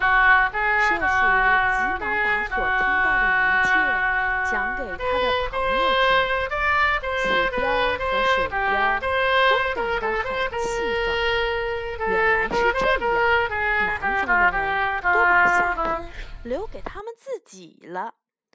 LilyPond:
\new Staff \with { instrumentName = "oboe" } { \time 4/4 \tempo 4 = 120 fis'4 gis'4 fis'2 | gis'4 fis'2.~ | fis'2 b'4 c''4~ | c''4 d''4 c''4 b'4 |
c''4 g'4 c''4. ais'8 | a'8 c''8 ais'2. | a'4 ais'8 c''8 ais'4 gis'4 | g'8 f'8 g'4 f'4. e'8 | }